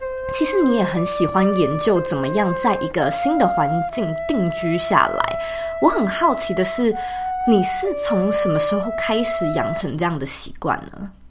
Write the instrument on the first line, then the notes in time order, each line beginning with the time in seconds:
flute
0.00 C5
0.93 D5
1.94 C5
2.96 F5
3.90 E5
6.88 F#5
7.84 D5
8.83 E5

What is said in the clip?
其实你也很喜欢研究怎么样在一个新的环境定居下来。我很好奇的是，你是从什么时候开始养成这样的习惯呢？